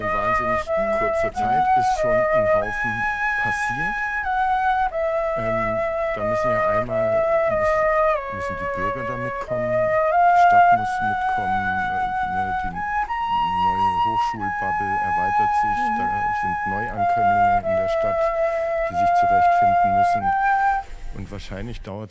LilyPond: \new Staff \with { instrumentName = "flute" } { \time 4/4 \tempo 4 = 92 dis''4 e''4 fis''4 dis''4 | gis''2~ gis''8 fis''4 e''8~ | e''4. dis''4 e''4 dis''8~ | dis''8 cis''2 dis''4 f''8~ |
f''8 fis''2. gis''8 | ais''2 gis''2~ | gis''2 f''4 e''4~ | e''4 f''2 g''4 | }